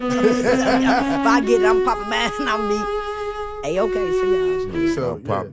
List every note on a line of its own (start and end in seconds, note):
0.00 0.46 B3
0.48 0.95 C4
0.97 1.43 C#4
1.43 1.90 F#4
1.90 3.76 G#4
3.76 4.70 F#4
4.74 4.97 E4